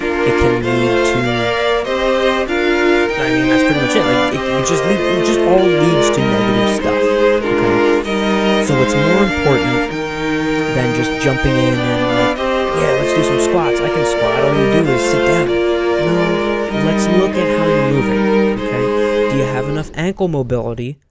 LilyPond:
<<
  \new Staff \with { instrumentName = "violin" } { \time 4/4 \tempo 4 = 97 ais'4 f''2 dis''4 | f''4 g''4. f''8 dis''4~ | dis''4 d''4 dis''4 c''4 | ais'4 dis''4 f''2 |
g''2.~ g''8 f''8 | dis''2 d''4. dis''8 | f''4 d''2 dis''4 | c''4 ais'4 c''2 | }
  \new Staff \with { instrumentName = "violin" } { \time 4/4 f'4 c''4 d''4 c''4 | ais'4. c''8 d''4 c''4~ | c''4 ais'2 gis'4 | f'4 ais'4 c''4 ais'4~ |
ais'2~ ais'8 c''8 d''4 | c''2 ais'2 | c''4 ais'2. | gis'4 ais'4 gis'2 | }
  \new Staff \with { instrumentName = "viola" } { \time 4/4 d'4 f'4 ais'4 g'4 | f'4 dis'4 d'4 g'4 | f'2 dis'2 | d'4 dis'2 d'4 |
dis'2. d'4 | g'4 f'2 g'4 | f'2. dis'4~ | dis'1 | }
  \new Staff \with { instrumentName = "cello" } { \time 4/4 ais4 a4 ais4 c'4 | d'4 dis'4 b4 c'8 ais8 | a4 ais8 gis8 g4 gis4~ | gis4 g4 gis4 ais4 |
dis2 dis'4 b4 | c'8 ais8 a4 ais4 a8 g8 | a4 ais4 gis4 g4 | gis4 g4 gis2 | }
>>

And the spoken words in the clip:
It can lead to I mean, that's pretty much it. Like it, it just lead, just all leads to negative stuff. Okay, so what's more important than just jumping in and like yeah, let's do some squats. I can squat. All you do is sit down. No, let's look at how you're moving. Okay. Do you have enough ankle mobility